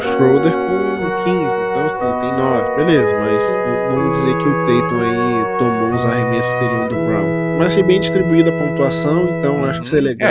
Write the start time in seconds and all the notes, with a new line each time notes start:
0.00 A#3 C#4 F#4 F#5
0.97 F#3 F#4 A#4
1.95 B3 B4 D#5
2.48 A#3
2.96 G#3 G#4
3.45 F#3
3.95 E3 C#5
4.92 F#3 F#4 A#4
5.91 B2 B4 D#5
6.89 E3 G#4 E5